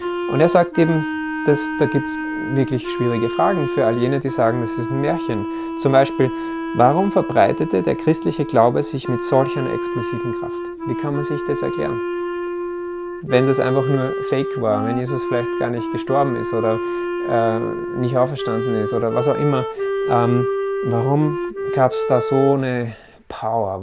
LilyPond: \new Staff \with { instrumentName = "clarinet" } { \time 4/4 \tempo 4 = 85 f'4 dis'2. | f'2 e'2~ | e'1~ | e'8. f'2~ f'8 e'8 f'16~ |
f'2~ f'8. g'4~ g'16~ | g'8. c'8 f'4 e'8 f'4~ f'16~ | f'2 g'4 a'4 | g'2 f'8 g'8 a'4 | }